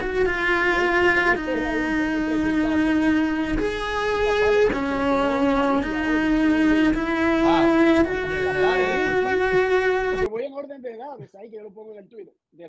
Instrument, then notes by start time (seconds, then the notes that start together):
cello
0.00 F#4
0.26 F4
1.35 D#4
3.58 G#4
4.72 C#4
5.82 D#4
6.93 E4
8.04 F#4